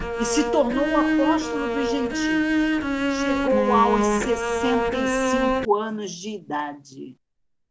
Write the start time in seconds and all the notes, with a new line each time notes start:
0.00 A#3
0.73 D#4
1.41 A#3
2.10 D#4
2.81 C#4
3.50 G#3
4.23 A#3
4.92 C4